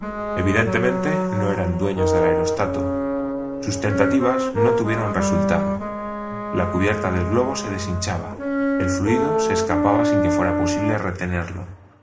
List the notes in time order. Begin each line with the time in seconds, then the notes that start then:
0.01 G#3
0.65 F#3
1.95 D#3
2.57 C#3
3.87 C#4
4.19 C4
4.54 A#3
4.83 G#3
5.16 G3
5.78 G#3
8.37 C#4
9.05 A3
9.68 D4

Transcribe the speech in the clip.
Evidentemente no eran dueños del aerostato. Sus tentativas no tuvieron resultado la cubierta del globo se deshinchaba, el fluido se escapaba sin que fuera posible retenerlo.